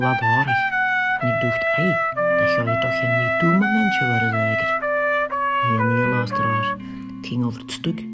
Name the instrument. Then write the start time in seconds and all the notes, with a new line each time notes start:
trumpet
0.00 G5
0.21 A5
0.47 G5
0.71 F#5
1.20 E5
2.15 D5
2.65 E5
3.60 F#5
4.32 E5
4.81 D5
5.30 C#5
5.78 B4
6.30 C#5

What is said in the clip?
wat aardig en ik dacht, ai, dat ga je toch geen MeToo-momentje worden zeker? Nee, nee, luisteraar. Het ging over het stuk